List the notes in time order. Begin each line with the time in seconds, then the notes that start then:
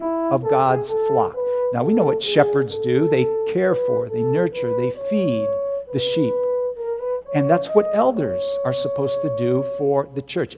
0.00 E4
0.42 A4
0.65 G#4
0.88 A4
1.34 B4
1.79 A4
2.24 G#4
2.69 A4
3.63 B4
4.07 A4
4.52 B4
4.94 C#5
5.87 B4
6.76 A#4
6.99 B4
7.25 C#5
7.66 D#5
8.13 C#5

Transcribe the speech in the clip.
of God's flock. Now, we know what shepherds do they care for, they nurture, they feed the sheep. And that's what elders are supposed to do for the church.